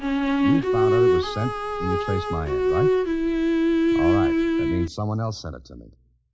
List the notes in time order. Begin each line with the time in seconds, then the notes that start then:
0.00 C#4
0.62 F#4
1.22 G#4
2.47 F#4
3.05 E4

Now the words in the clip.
You found out it was sent when you traced my ad, right? All right. That means someone else sent it to me.